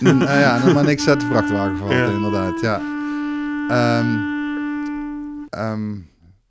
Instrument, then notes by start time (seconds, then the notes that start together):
clarinet
0.00 C#4
0.95 D4
1.83 E4
2.74 D4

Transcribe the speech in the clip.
nou ja, en maar niks uit de vrachtwagen valt, Ja. inderdaad. Ja. Ehm, ehm,